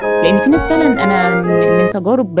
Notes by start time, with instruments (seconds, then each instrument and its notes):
0.00 tuba G#3, trombone D#4, horn C5, trumpet G#5
0.50 tuba A#3, trombone C#4, horn A#4, trumpet F#5
0.70 tuba C4, trombone D#4
0.94 tuba C#4, trombone F4, horn G#4, trumpet F5
1.20 trombone G4, horn A#4
1.42 tuba G#3, trombone G#4, horn C5, trumpet D#5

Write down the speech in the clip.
لأن في ناس فعلا أنا من تجارب